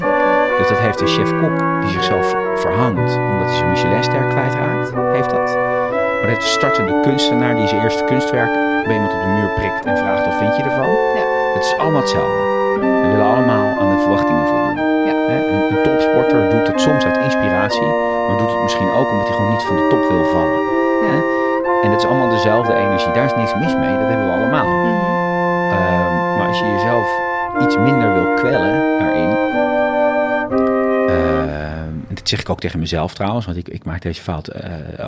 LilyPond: <<
  \new Staff \with { instrumentName = "trumpet" } { \time 4/4 \tempo 4 = 61 d''4 cis''2 b'4~ | b'4 d''4 e''4 fis''4~ | fis''8 g''8 a''4 g''4 a''4 | ais''4 a''2 g''4~ |
g''4 gis''4 ais''2~ | ais''2 a''4 g''4~ | g''4 a''2. | f''4 g''2 dis''4 | }
  \new Staff \with { instrumentName = "horn" } { \time 4/4 cis''8 b'4. ais'4 fis'4~ | fis'4 b'4. a'4.~ | a'2 d''4 c''4 | b'4 dis''4 d''4 ais'4 |
dis''2 d''2 | cis''4 c''2 d''4 | c''1 | ais'4. c''8 d''4 c''4 | }
  \new Staff \with { instrumentName = "trombone" } { \time 4/4 d'8 fis'8 g'8 cis'8 fis'8 e'8 d'4~ | d'4 fis'4 e'4 d'4~ | d'4 e'4 d'4 fis'4 | g'2 f'4 dis'4 |
ais'4 c''4 f'2 | g'2 f'2 | e'4 f'2.~ | f'4 dis'4 d'4 g'4 | }
  \new Staff \with { instrumentName = "tuba" } { \time 4/4 b4 e4 fis4 b,4~ | b,4 b4 cis'4 d'4~ | d'4 cis'4 b4 a4 | g4 c'4 d'4 dis'4~ |
dis'8 d'8 c'4 ais2 | dis'4 e'4 f'4 ais4 | c'4 f2 f'4 | d'4 dis'4 b4 c'4 | }
>>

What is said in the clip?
zeker. Dus dat heeft een chef-kok die zichzelf ver- verhangt omdat hij zijn Michelinster kwijtraakt. Heeft dat. Maar dat heeft een startende kunstenaar die zijn eerste kunstwerk bij iemand op de muur prikt en vraagt: wat vind je ervan? Ja, Dat is allemaal hetzelfde. We willen allemaal aan de verwachtingen voldoen. ja, Hè, Een, een topsporter doet dat soms uit inspiratie, maar doet het misschien ook omdat hij gewoon niet van de top wil vallen. Ja. Hè? En het is allemaal dezelfde energie. Daar is niks mis mee, dat hebben we allemaal. Ehm, maar als je jezelf iets minder wil kwellen daarin. ehm, en dat zeg ik ook tegen mezelf trouwens, want ik, ik maak deze fout eh,